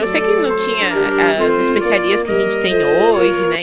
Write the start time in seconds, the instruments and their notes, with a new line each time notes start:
0.00 tuba F#3, viola A3, clarinet A4, trumpet D5
0.48 trumpet C5
0.80 viola D4
0.90 tuba G3, clarinet G4, trumpet A#4
1.35 tuba A3, viola C4, clarinet F4, trumpet C5
1.77 viola A#3, tuba A#3, trumpet D5
2.24 tuba G3, clarinet A#4, trumpet D#5
2.68 tuba A3, viola F4, clarinet C5
3.12 tuba A#3, clarinet A#4, trumpet C#5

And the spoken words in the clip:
Eu sei que não tinha as especiarias que a gente tem hoje, né?